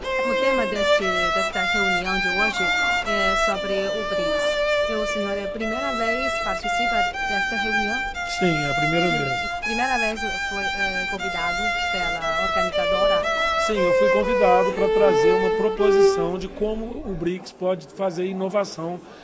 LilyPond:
\new Staff \with { instrumentName = "violin" } { \time 4/4 \tempo 4 = 118 c''4. d''8 e''4 f''4 | g''4 f''4 e''4 d''4~ | d''2. e''4~ | e''4 f''4 g''2 |
f''2. gis''4 | g''2 f''2 | e''4 d''4 e''4 c''4 | b'4 a'2 g'4 | }